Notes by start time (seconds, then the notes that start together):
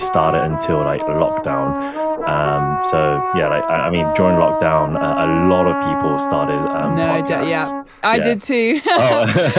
0.00 F#4
0.49 E4
0.97 D#4
1.44 C#4
1.94 D#4
2.20 E4
2.44 F#4
3.43 E4
3.93 D#4
4.91 C#4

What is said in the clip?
start it until like lockdown. Um, so yeah, like I, I mean, during lockdown, uh, a lot of people started um, No, I don't- yeah. I Yeah. did too. Oh.